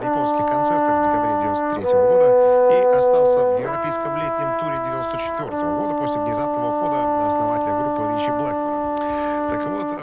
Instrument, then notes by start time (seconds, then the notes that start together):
trombone
0.00 D4
1.81 B3
3.64 E4
5.47 D4